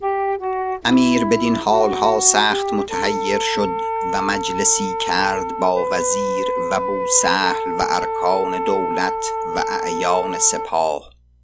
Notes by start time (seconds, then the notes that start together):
0.00 G4
0.37 F#4
0.82 E4
1.66 F#4
2.46 G4
2.88 A4
5.73 B4
7.39 A4